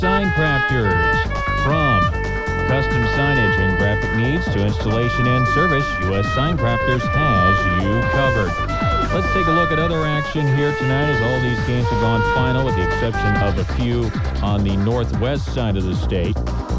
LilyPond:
\new Staff \with { instrumentName = "oboe" } { \time 4/4 \tempo 4 = 142 a'8 gis'4. a'4 cis''4 | d''4 a'2.~ | a'2.~ a'8 d''8~ | d''2~ d''8 dis''4 c''8~ |
c''8 d''2 c''4. | d''8 e''4 d''2 cis''8~ | cis''8 a'2.~ a'8 | ais'2 a'4 g'4 | }